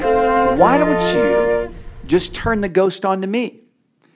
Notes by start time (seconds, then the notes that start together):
0.00 A3 C4 C5 F5
0.57 F3 F4 A#4 D#5
0.85 A4
1.12 A#3 A#4 D5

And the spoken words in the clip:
Why don't you just turn the ghost on to me?